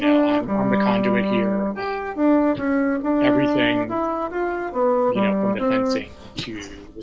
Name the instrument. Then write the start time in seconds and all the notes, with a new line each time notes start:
bassoon
0.00 D4
0.47 G3
1.74 G4
2.15 D4
2.56 C#4
3.02 D4
3.89 E4
4.30 F4
4.72 B3
5.14 G3
5.58 C4